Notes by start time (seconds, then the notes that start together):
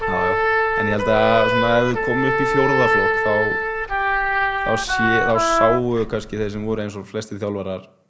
0.00 A4
0.98 B4
1.94 A4
3.88 G4
4.87 F#4
5.33 E4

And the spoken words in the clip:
Já, já, en ég held að svona ef þú komið upp í fjórðaflokk þá þá, sé, þá sáu kannski þeir sem voru eins og flesti þjálfarar